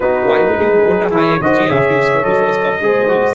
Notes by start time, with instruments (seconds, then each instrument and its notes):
0.00 tuba B3, trombone D#4, horn F#4, trumpet B4
0.25 tuba A#3
0.56 tuba G#3, horn G#4
0.85 tuba F#3
1.10 tuba E3, trombone E4, trumpet C#5
1.40 tuba D#3, trombone F#4, horn C5, trumpet D#5
1.68 tuba C#3, trombone G#4, horn C#5, trumpet E5
2.23 tuba F#3, trombone A4, trumpet D#5
2.80 tuba G#3, trombone G#4, horn C5
3.07 trombone F#4